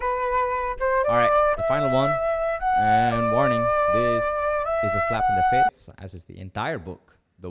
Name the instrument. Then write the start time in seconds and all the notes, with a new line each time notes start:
flute
0.00 B4
0.79 C5
1.04 D5
1.56 E5
2.59 F#5
3.10 D5
4.65 E5
5.17 F#5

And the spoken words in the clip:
All right, the final one. And warning this is a slap in the face, as is the entire book, The